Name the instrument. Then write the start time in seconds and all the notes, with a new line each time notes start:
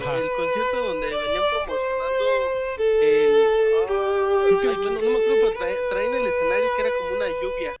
violin
0.00 B4
1.11 D5
1.68 C5
2.77 A4
3.87 G4
5.00 A4
5.55 B4